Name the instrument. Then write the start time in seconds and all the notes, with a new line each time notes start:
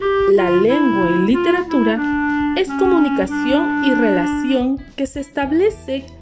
clarinet
0.00 G4
0.35 F4
0.66 E4
1.31 F4
1.66 E4
1.94 D4
2.66 C#4
3.27 D4